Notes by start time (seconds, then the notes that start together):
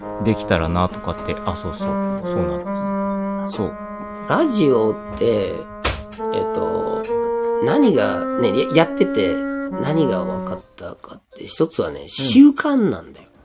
0.00 G#2
0.91 G#3
1.78 G3
2.21 F3
2.64 G3
3.55 G#3
6.17 A3
7.06 A#3
7.93 C4
8.82 C#4
9.70 F#3